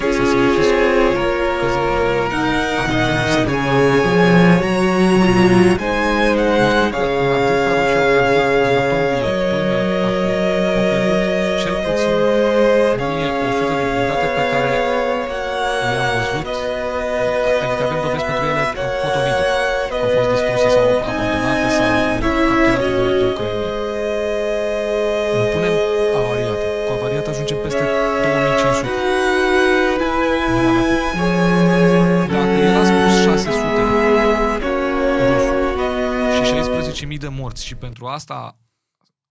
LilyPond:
<<
  \new Staff \with { instrumentName = "violin" } { \time 4/4 \tempo 4 = 52 cis''2 fis''4 gis''4 | ais''4 gis''8 fis''8 f''2 | dis''2.~ dis''16 f''8.~ | f''4~ f''16 fis''4 dis''4. e''16~ |
e''16 fis''4 dis''4 gis''4 e''8 dis''16~ | dis''1 | e''4 fis''4 gis''2 | fis''4 e''4 cis''4 dis''4 | }
  \new Staff \with { instrumentName = "violin" } { \time 4/4 gis'4 ais'4. dis''8 cis''4~ | cis''4 c''4 cis''2~ | cis''2~ cis''16 c''4 cis''8.~ | cis''2~ cis''16 b'4.~ b'16~ |
b'16 cis''4 b'4 dis''4 cis''8.~ | cis''16 c''2.~ c''8. | cis''4 b'2 cis''4 | a'4 gis'4 fis'2 | }
  \new Staff \with { instrumentName = "viola" } { \time 4/4 f'2 dis'4 gis'4 | fis'8 f'8 dis'4 gis'2 | ais'2~ ais'16 gis'4.~ gis'16~ | gis'4~ gis'16 fis'2~ fis'8.~ |
fis'2~ fis'16 dis'4 e'8 fis'16~ | fis'16 gis'2.~ gis'8.~ | gis'4 fis'4 e'4 gis'4 | cis'4 b4 cis'4 b4 | }
  \new Staff \with { instrumentName = "cello" } { \time 4/4 cis'8 c'8 ais4 dis'8 dis8 cis8 f8 | fis4 gis4 cis2 | fis2~ fis16 gis4 cis'8.~ | cis'16 b4 ais4 b4.~ b16~ |
b16 ais4 b4 c'4 cis'8.~ | cis'16 gis2.~ gis8. | cis'4 dis'4 e'4 f4 | fis4 gis4 ais4 b4 | }
>>